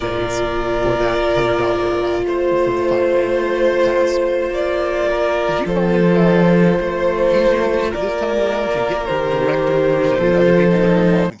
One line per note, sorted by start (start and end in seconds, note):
0.00 1.13 A#2
0.00 9.07 F4
0.00 2.21 A#4
0.00 2.25 D5
1.14 2.25 A#3
2.25 4.50 A3
2.25 4.53 C5
2.25 5.08 C5
4.50 5.63 A#3
4.50 5.67 D5
5.08 5.65 A#4
5.65 6.78 F3
5.65 6.79 A4
5.65 7.93 C5
6.80 7.93 A3
6.80 7.90 C5
7.90 9.08 A#3
7.90 10.17 A#4
7.90 9.06 D5
9.06 10.18 D#3
9.06 10.20 G4
9.06 11.30 C5
10.18 11.30 F3
10.18 10.71 F4
10.18 11.30 A4
10.71 11.27 D#4